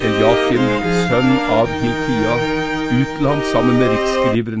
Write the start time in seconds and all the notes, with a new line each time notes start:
0.00 C4 D#4 G4 D#5
0.27 A#3
0.54 G#3 C5 F5
0.81 F3 G#4
1.09 A#3 D4 A#4
1.64 D#3 D#4 G5
3.26 D#4 G4 D#5
3.82 C4 C5